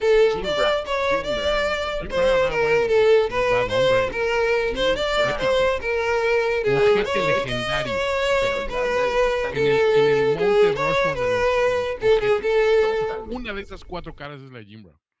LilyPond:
\new Staff \with { instrumentName = "violin" } { \time 4/4 \tempo 4 = 145 a'4 d''4 cis''4 d''4~ | d''4 c''4 ais'4 a'4 | b'4 c''4 ais'4. c''8 | d''4 c''4 ais'2 |
gis'4 cis''4 dis''4 cis''4~ | cis''4 b'2 a'4~ | a'4 gis'4 cis''4 b'4~ | b'4 a'8 gis'8 a'2 | }